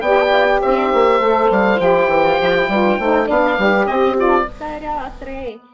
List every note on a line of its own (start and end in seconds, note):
0.00 0.59 B3
0.00 1.21 G4
0.00 0.61 D5
0.00 0.60 G5
0.61 0.93 C4
0.61 2.69 C5
0.61 1.51 E5
0.93 1.20 A#3
1.20 1.49 A3
1.20 1.79 A4
1.50 1.79 G3
1.50 1.80 F5
1.79 2.06 F3
1.79 2.69 G4
1.79 3.28 G5
2.06 2.36 E3
2.41 2.68 F3
2.68 2.98 G3
2.68 3.00 F4
2.68 2.99 B4
2.99 3.28 A3
2.99 3.26 D#4
2.99 3.26 C5
3.26 3.58 B3
3.26 3.56 D4
3.26 3.56 D5
3.26 3.86 F5
3.57 3.87 G3
3.57 4.16 G4
3.57 3.87 B4
3.86 4.47 C4
3.86 4.46 G4
3.86 4.15 D#5
4.16 4.46 F4
4.16 4.49 D5